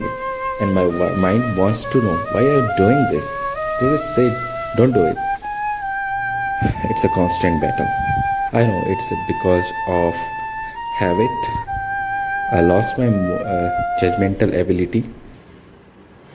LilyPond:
\new Staff \with { instrumentName = "flute" } { \time 4/4 \tempo 4 = 134 c''2 dis''2 | cis''4 dis''4 f''4 cis''4 | dis''4 e''2 f''8 g''8 | gis''4 g''2 a''4~ |
a''4 g''2 a''4~ | a''1 | ais''2 g''2~ | g''4 dis''4 f''2 | }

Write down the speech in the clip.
it. And my mind wants to know why you doing this? Just say, don't do it. It's a constant battle. I know it's because of habit. I lost my uh, judgmental ability.